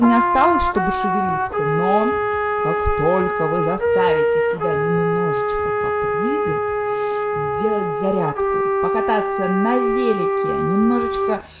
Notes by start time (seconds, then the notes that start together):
0.02 F4
0.75 F#4
1.52 G#4
3.79 A#4
4.59 G#4
8.35 G4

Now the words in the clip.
не осталось, чтобы шевелиться, но как только вы заставите себя немножечко попрыгать, сделать зарядку, покататься на велике, немножечко